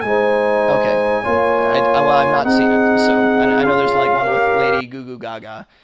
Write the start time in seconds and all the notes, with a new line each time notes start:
0.00 G#3 D#4 G#5
0.06 C5
1.22 A#3 F4 C#5
2.43 C4 D#4 G#4 F#5
3.62 C#4 F4 F5
4.21 G4 A#4